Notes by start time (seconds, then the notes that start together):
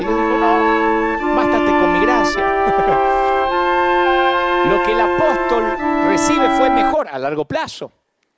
0.00 A3 E4 C#5 A5
1.19 D4 F4 D5
2.33 E4 G4 G5
2.88 C5
3.47 F4 A5
4.05 G5
4.32 A5
5.22 E4
5.78 D4 E4 E5
6.35 C#4 G5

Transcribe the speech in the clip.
Y Dios dijo, no, bástate con mi gracia. lo que el apóstol recibe fue mejor a largo plazo.